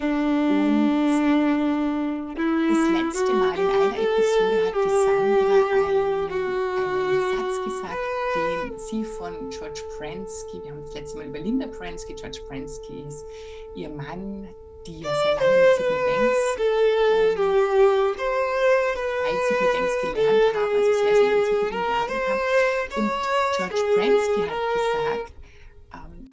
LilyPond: \new Staff \with { instrumentName = "violin" } { \time 4/4 \tempo 4 = 76 d'2. e'4 | fis'8 g'8 a'4 g'2 | fis'2 b'4 a'4~ | a'1~ |
a'2. d''8 c''8 | b'4 a'4 g'4 c''4 | b'4. a'8 gis'4. ais'8 | c''4 cis''4 gis'4 ais'4 | }